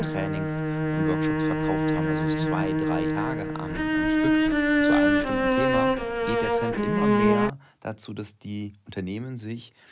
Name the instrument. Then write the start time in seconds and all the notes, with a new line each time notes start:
cello
0.00 D#3
3.76 D#4
4.51 D4
5.24 C4
5.97 A#3
6.76 G#3